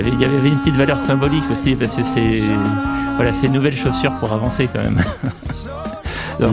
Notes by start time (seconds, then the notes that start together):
0.00 C#4
1.88 C4
2.35 C#4
3.74 C4
4.22 G#3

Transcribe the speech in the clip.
avait, il y avait une petite valeur symbolique aussi parce que c'est, voilà, c'est une nouvelle chaussure pour avancer quand même. dans